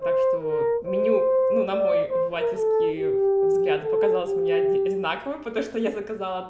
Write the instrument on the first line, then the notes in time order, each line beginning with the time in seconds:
horn
0.00 C5
0.41 A#4
0.84 C5
1.70 D5
2.09 C5
2.38 A#4
2.55 A4
2.96 G4
3.81 A4
4.24 G4